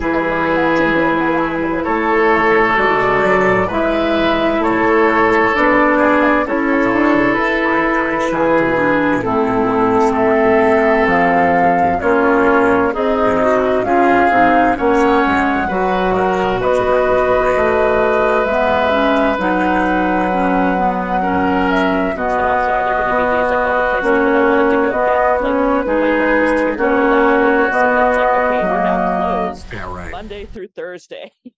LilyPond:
<<
  \new Staff \with { instrumentName = "flute" } { \time 4/4 \tempo 4 = 65 b'2 cis''4 d''4 | e''4 cis''4 d''4 cis''4 | b'2 a'4 e''4 | f''4 cis''4 dis''4 f''4 |
fis''2 dis''2 | e''4 fis''2~ fis''8 e''8 | dis''2 cis''4 dis''8 cis''8 | b'4 cis''4 dis''2 | }
  \new Staff \with { instrumentName = "oboe" } { \time 4/4 gis'2 a'2 | b'4 a'4. gis'8 a'4~ | a'4 gis'4 e'4 a'4~ | a'4 f'4 dis'4 gis'4 |
cis''4 b'8 ais'8 b'2~ | b'2. ais'4 | fis'1 | gis'4 fis'2. | }
  \new Staff \with { instrumentName = "clarinet" } { \time 4/4 e'2. fis'4 | e'2 d'4 e'4~ | e'4. d'8 c'2~ | c'4 cis'4 gis'8 fis'8 f'8 dis'8 |
cis'4 fis'2. | b8 cis'8 dis'4 cis'8 b8 cis'4 | b2 cis'4 b8 cis'8 | dis'4 cis'4 b4 ais4 | }
  \new Staff \with { instrumentName = "bassoon" } { \time 4/4 e2 a4 gis8 fis8 | gis4 a4 b4 cis'8 d'8 | e'4 e4 a2 | f4 ais4 c'4 cis'8 c'8 |
ais8 gis8 fis4 b4 a4 | gis4 fis2. | b,4 b4 ais4 b4 | gis4 ais4 b4 fis4 | }
>>